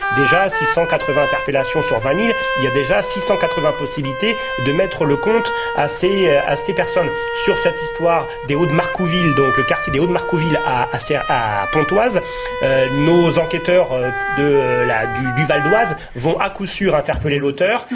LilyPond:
\new Staff \with { instrumentName = "oboe" } { \time 4/4 \tempo 4 = 120 g'4 a'8 b'8 c''4 b'4 | c''2 b'2 | c''2 ais'2 | c''4 ais'2.~ |
ais'4 c''4 d''2 | ais'2 dis''4 d''4 | b'1 | g'4 a'4 g'8 fis'8 g'4 | }